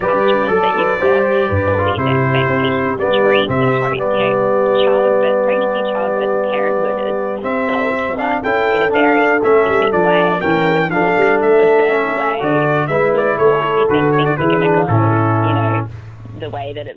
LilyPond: <<
  \new Staff \with { instrumentName = "trumpet" } { \time 4/4 \tempo 4 = 121 d''1 | c''2 d''4 e''4 | d''1~ | d''2. e''4~ |
e''8 f''8 g''4 f''4 e''4 | d''4 g''4 f''4 e''4~ | e''4 d''4 e''8 d''8 cis''4 | b'8 cis''16 d''16 b'4 a'2 | }
  \new Staff \with { instrumentName = "horn" } { \time 4/4 b'4 a'8 b'8 c''4 b'4 | g'1~ | g'1~ | g'1~ |
g'4 a'2.~ | a'4 ais'4 a'2~ | a'2 b'4 a'4~ | a'4 gis'4 e'2 | }
  \new Staff \with { instrumentName = "trombone" } { \time 4/4 g'4 a'4 g'4. f'8 | e'2 b4 c'4 | b1~ | b2. c'4~ |
c'8 d'8 e'4 d'4 cis'4 | d'4 cis'4 d'2 | cis'4 fis'4 e'2 | fis'4 e'8 d'8 cis'2 | }
  \new Staff \with { instrumentName = "tuba" } { \time 4/4 g4 fis4 g4 g,4 | c4 c'4 g4 c4 | g1~ | g2. c'4~ |
c'4 cis'4 d'4 a8 g8 | f4 e4 f8 g8 a4~ | a4 d4 gis4 a4 | d4 e4 a,2 | }
>>